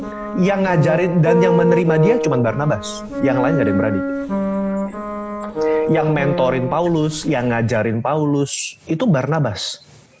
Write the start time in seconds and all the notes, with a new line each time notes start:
0.00 G#3
0.65 F3
1.23 A#3
1.83 D#3
2.47 G#3
3.08 C#4
4.27 G3
4.91 G#3
5.53 D#3
6.16 F3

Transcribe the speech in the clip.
Yang ngajarin dan yang menerima dia cuma Barnabas, yang lain gak ada yang berani. Yang mentorin Paulus, yang ngajarin Paulus, itu Barnabas.